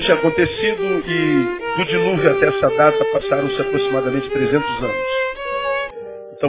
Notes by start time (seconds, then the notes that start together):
0.01 A#4
0.56 A4
0.77 G4
1.06 F4
1.59 A#4
1.86 A4
2.15 G4
2.66 A4
3.21 G4
4.28 G#4
4.54 A#4
4.81 C5
5.35 C#5